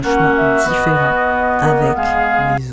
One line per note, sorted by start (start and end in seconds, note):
0.00 0.64 A#3
0.00 0.65 C#4
0.00 1.96 F#4
0.00 0.34 F#5
0.36 0.68 E5
0.64 1.60 B3
0.64 2.58 B3
0.64 1.95 D#5
1.63 1.95 A#3
1.95 2.58 G#3
1.95 2.58 G#4
1.95 2.58 F5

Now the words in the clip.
chemin différent avec les